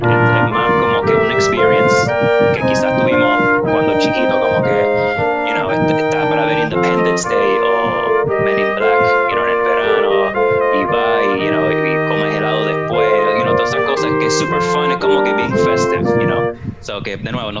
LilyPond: <<
  \new Staff \with { instrumentName = "trumpet" } { \time 4/4 \tempo 4 = 116 ais'4 d''4 e''4 f''4 | g''4 gis''8 g''8 f''4 g''4~ | g''4 f''2 g''4~ | g''4 f''8 dis''8 d''2 |
dis''4 f''4 d''4. dis''8 | f''8 dis''8 d''4 dis''2~ | dis''4 f''8 dis''8 d''4 c''4~ | c''4 ais'4 c''4 d''4 | }
  \new Staff \with { instrumentName = "horn" } { \time 4/4 f'4 ais'2 c''4 | d''4 c''4. ais'4. | c''2 ais'2~ | ais'4 a'4 ais'2~ |
ais'4 c''4 ais'2 | c''4 ais'2.~ | ais'4 c''4. ais'4. | a'4 g'4 f'2 | }
  \new Staff \with { instrumentName = "trombone" } { \time 4/4 d'4 f'4 g'4 f'4 | ais'4 dis'4 f'4 dis'4~ | dis'2 d'4 dis'4 | d'4 c'4 f'2 |
g'4 f'2 g'4 | f'2 g'2~ | g'4 f'4. g'16 gis'16 g'4 | f'4 d'4 c'4 ais4 | }
  \new Staff \with { instrumentName = "tuba" } { \time 4/4 ais,4 ais4 a8 g8 a4 | ais4 c'4 d'4 dis'8 d'8 | c'8 ais8 gis4 ais4 dis4~ | dis4 f4 ais4. a8 |
g4 a4 ais4 a8 g8 | a4 ais4 dis2~ | dis4 a4 ais4 dis4 | f4 g4 a4 ais4 | }
>>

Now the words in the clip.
es, más como que un experience que quizás tuvimos cuando chiquito, como que, you know, está para ver Independence Day o Men in Black, you know, en el verano, y va y, you know, y comes helado después, you know, todas esas cosas que es super fun, es como que bien festive, you know. So que, de nuevo, no